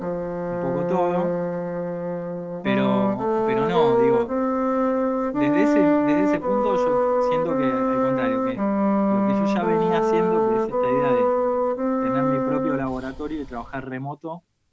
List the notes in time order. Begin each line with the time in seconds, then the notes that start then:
0.00 F3
2.63 G3
3.17 A3
3.72 A#3
4.27 C4
5.33 D4
6.40 B3
7.47 C4
8.56 G3
9.60 A3
10.69 B3
11.76 C4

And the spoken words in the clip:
un poco todo. Pero, pero no, digo, desde ese, desde ese punto yo siento que al contrario, que lo que yo ya venía haciendo, que es esta idea de tener mi propio laboratorio y trabajar remoto,